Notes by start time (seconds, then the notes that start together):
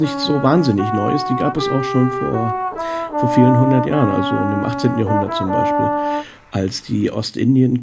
0.00 C#4
0.77 F#4
1.57 G4
2.33 F#4
2.74 E4
3.10 D4
3.88 C#4
5.06 D4
5.26 E4
5.47 D4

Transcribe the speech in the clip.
nicht so wahnsinnig Neues, die gab es auch schon vor, vor vielen hundert Jahren, also in dem 18. Jahrhundert zum Beispiel, als die Ostindien